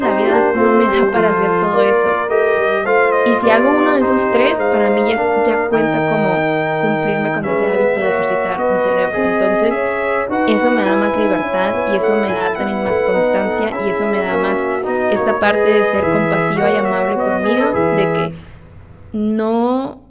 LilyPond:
<<
  \new Staff \with { instrumentName = "trumpet" } { \time 4/4 \tempo 4 = 105 c''2. d''4 | dis''4 f''8 dis''8 d''4 c''4 | f''2 g''2~ | g''4 e''2 dis''4~ |
dis''4 e''4 fis''4 gis''4~ | gis''4 fis''8 gis''16 a''16 fis''2 | e''2 dis''8 cis''8 dis''4 | e''4 fis''8 e''8 dis''4 e''4 | }
  \new Staff \with { instrumentName = "horn" } { \time 4/4 g'4 f'8 g'8 a'4 ais'4~ | ais'4 c''4 g'2 | c''4 ais'2.~ | ais'4 b'4 cis''4 b'4 |
dis''4 cis''4 b'2 | cis''4. a'8 b'4. a'8 | gis'4 fis'2 b'4~ | b'4 cis''4. b'4. | }
  \new Staff \with { instrumentName = "trombone" } { \time 4/4 dis'8 d'8 c'4 f'2 | g'4 f'2 dis'4~ | dis'4 d'4 dis'2~ | dis'4 cis'8 b8 fis'2 |
gis'2 fis'4 e'4~ | e'2. dis'4 | e'4 cis'4 dis'4 gis'4~ | gis'4 fis'4. gis'16 a'16 gis'4 | }
  \new Staff \with { instrumentName = "tuba" } { \time 4/4 c'8 ais8 a8 g8 f4 ais4 | a8 g8 a4 b4 c'8 ais8 | gis4 ais4 dis2~ | dis4 gis4 ais4 b4 |
c'4 cis'4 dis'4 e'8 dis'8 | cis'8 b8 a8 fis8 b8 a8 b4 | cis'4 ais4 b8 ais8 gis4 | e4 ais4 b4 e4 | }
>>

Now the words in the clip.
la vida no me da para hacer todo eso. Y si hago uno de esos tres, para mí ya, ya cuenta como cumplirme con ese hábito de ejercitar mi cerebro. Entonces, eso me da más libertad y eso me da también más constancia y eso me da más esta parte de ser compasiva y amable conmigo, de que no